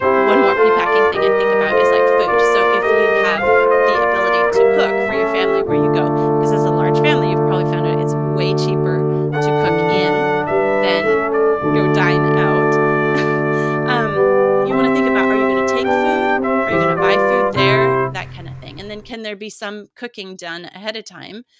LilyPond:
<<
  \new Staff \with { instrumentName = "trumpet" } { \time 4/4 \tempo 4 = 106 c''4. d''8 dis''2 | d''4 dis''4 f''8 dis''8 d''4 | e''2 d''2~ | d''1~ |
d''8 fis''2 e''4. | d''1~ | d''2 e''2 | g''4 e''4 d''4 c''4 | }
  \new Staff \with { instrumentName = "horn" } { \time 4/4 g'4 a'4 ais'4 c''4 | ais'2 c''4 ais'4~ | ais'4 a'8 g'8 f'2~ | f'2~ f'8 fis'4.~ |
fis'8 a'2 b'4 a'8~ | a'8 fis'2.~ fis'8~ | fis'4 g'2.~ | g'4. c''8 b'4 g'4 | }
  \new Staff \with { instrumentName = "trombone" } { \time 4/4 e'4 f'4 g'4 f'4~ | f'4 g'4 f'2 | ais4 cis'4 a2~ | a1~ |
a8 d'2. cis'8~ | cis'8 a2.~ a8~ | a4 b4 c'2 | d'4 c'8 g'8 f'4 e'4 | }
  \new Staff \with { instrumentName = "tuba" } { \time 4/4 c'8 b8 a4 g4 a4 | ais4 a8 g8 a4 ais4 | g4 a4 d2~ | d1~ |
d4 e8 fis4 g4 a8~ | a8 d2.~ d8~ | d4 g4 c'2 | b4 c'8 e8 g4 c4 | }
>>